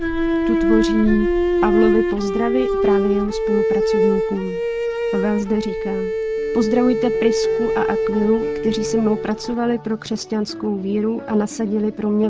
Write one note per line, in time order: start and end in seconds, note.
0.00 1.07 E4
1.07 2.16 F4
2.18 3.27 G4
3.29 4.35 A4
4.35 5.44 A#4
5.45 9.54 A4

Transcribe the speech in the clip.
Tu tvoří Pavlovi pozdravy právě jeho spolupracovníkům. Pavel zde říká, pozdravujte Prisku a Akvilu, kteří se mnou pracovali pro křesťanskou víru a nasadili pro mě